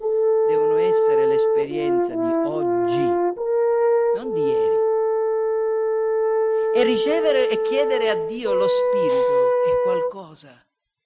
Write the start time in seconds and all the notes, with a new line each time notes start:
0.00 A4
1.69 F4
2.10 E4
2.50 F4
3.36 A#4
4.22 A4
8.44 B4